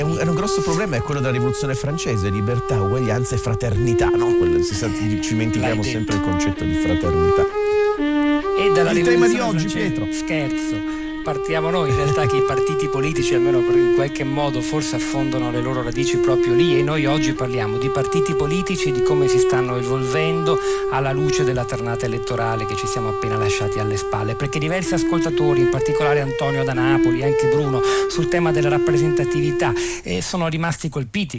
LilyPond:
\new Staff \with { instrumentName = "viola" } { \time 4/4 \tempo 4 = 64 g'4 gis'4 g'2 | f'4 dis'4. d'8 dis'8 g'8 | gis'8 d'8 g'8 f'8 dis'2 | g'2 f'4 dis'4~ |
dis'4 f'4 dis'8 g'4. | fis'4 g'4. fis'8 g'4~ | g'2~ g'8 e'8 f'8 a'8 | ais'8 e'8 a'8 g'8 f'2 | }